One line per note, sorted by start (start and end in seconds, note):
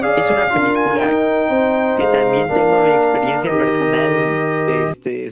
0.00 0.51 C#4
0.00 0.49 G#4
0.00 0.49 D5
0.00 0.75 F5
0.49 1.00 D4
0.49 0.99 F4
0.49 1.48 A#4
0.75 1.00 G#5
1.00 1.49 D#4
1.00 2.48 D#4
1.00 1.98 G5
1.48 1.98 C4
1.48 2.47 C5
1.99 2.48 G#3
1.99 3.45 F5
2.48 3.46 A#3
2.48 3.46 D4
2.48 4.94 A#4
3.45 4.94 D#3
3.45 4.94 G4
3.45 4.93 D#5